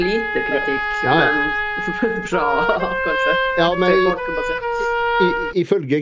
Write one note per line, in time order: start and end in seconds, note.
0.00 2.31 G#4
2.31 2.77 A#4
2.78 3.70 C5
3.70 4.16 C#5
4.16 4.61 B4
4.61 5.53 A#4